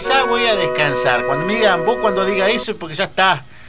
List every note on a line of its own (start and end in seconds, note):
0.00 0.48 A#3
0.00 2.63 F#4
0.00 0.49 C#5
0.00 0.48 F#5
0.48 2.63 B3
0.48 2.63 B4
0.48 2.63 D#5